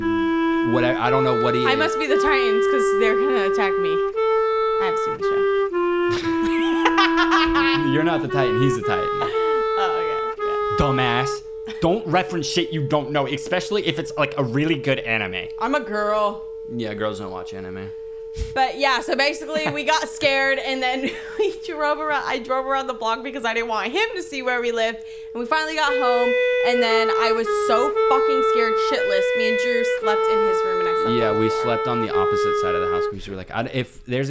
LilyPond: \new Staff \with { instrumentName = "clarinet" } { \time 4/4 \tempo 4 = 58 e'4 a'4 g'2 | a'4 g'8 f'8 e'2 | fis'8 gis'8 a'4 gis'4 a'4~ | a'1~ |
a'1~ | a'1~ | a'4 b'4 a'8 gis'8 a'4 | b'4 a'2 gis'4 | }